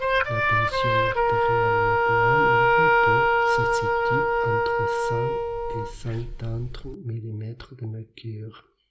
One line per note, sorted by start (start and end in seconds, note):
0.00 0.23 C5
0.25 0.71 D5
0.71 1.15 C5
1.15 5.91 A#4